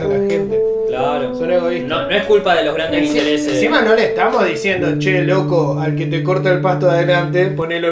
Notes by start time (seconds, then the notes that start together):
0.02 G3
0.48 A3
0.96 B3
1.92 C#4
2.87 D4
3.80 A3
4.77 D3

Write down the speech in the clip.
a la gente. Claro. Son egoístas. No, no es culpa de los grandes Enci- intereses. Encima no le estamos diciendo, che, loco, al que te corta el pasto adelante, ponelo